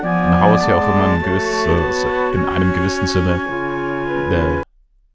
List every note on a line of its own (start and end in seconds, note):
0.00 0.60 F3
0.00 1.15 B3
0.00 1.17 D5
0.00 0.59 G#5
0.59 1.20 G#3
0.59 2.32 A5
1.19 1.78 A3
1.19 3.48 F#4
1.19 4.07 C#5
1.78 2.33 B3
2.33 3.49 C#4
2.33 4.63 G#5
3.48 4.63 C#3
3.48 4.63 F4
4.07 4.63 B4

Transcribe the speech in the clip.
ein Haus ja auch immer ein gewisses, in einem gewissen Sinne eine,